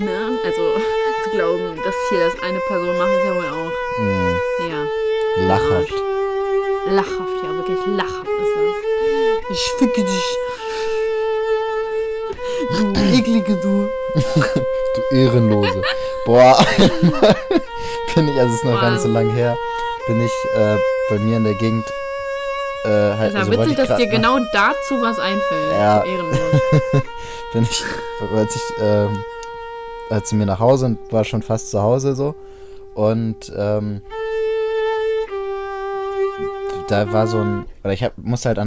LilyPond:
\new Staff \with { instrumentName = "violin" } { \time 4/4 \tempo 4 = 51 a'4. b'8 c''4 b'4 | a'4 g'4 fis'4 gis'8 a'8 | b'4 a'4. b'8 c''4~ | c''2. ais'4 |
gis'8 ais'8 c''4 cis''2 | dis''4 cis''4 c''4 ais'4~ | ais'2 g'2~ | g'4 a'4 g'4. f'8 | }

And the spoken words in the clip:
ne? Also, zu glauben, dass hier das eine Person macht, ist ja wohl auch, Mhm. ja. Lachhaft. Lachhaft, ja, wirklich lachhaft ist das. Ich ficke dich. Du eklige du. Du Ehrenlose. Boah, einmal bin ich, also es ist noch gar nicht so lange her, bin ich äh, bei mir in der Gegend äh, halt, Ist ja also wollte witzig, dass dir genau dazu was einfällt. Ja. Ehrenlos. bin ich, als ich ähm, äh, zu mir nach Hause und war schon fast zu Hause so. Und ähm, da war so ein, oder ich hab, musste halt an